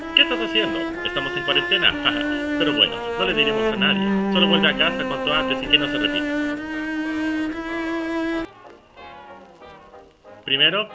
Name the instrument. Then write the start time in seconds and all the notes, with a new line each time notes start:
cello
0.00 E4
0.94 F4
1.90 D4
2.82 A#3
3.31 A3
3.75 G3
4.68 C4
5.66 D4
6.57 D#4
7.52 E4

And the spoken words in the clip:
¿qué estás haciendo? Estamos en cuarentena, pero bueno, no le diremos a nadie. Solo vuelve a casa cuanto antes y que no se repita. Primero,